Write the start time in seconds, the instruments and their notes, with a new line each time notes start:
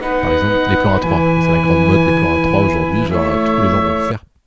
0.00 double bass B3, viola D#4, saxophone B4, oboe F#5
1.02 double bass E3, viola E4, oboe G#5
3.11 double bass A3, saxophone C#5, oboe E5